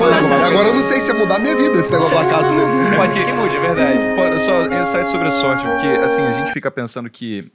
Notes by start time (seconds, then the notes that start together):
0.00 F3 C#4 G#4 C#5
0.47 F#3 D#5
0.95 G#3
1.43 C4
1.89 C#3 F4 C#5
3.74 C4 D#4 D#5
4.67 C#4 F5
5.63 A#3 A#4 G5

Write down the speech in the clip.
falar alguma Agora coisa? eu não sei se ia mudar a minha vida esse negócio do acaso dele. Pode ser que mude, é verdade. Só insight sobre a sorte, porque assim, a gente fica pensando que.